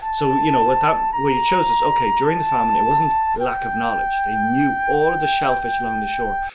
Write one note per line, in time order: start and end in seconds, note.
0.00 1.12 A5
1.12 2.25 A#5
2.25 3.38 A5
3.39 6.49 G5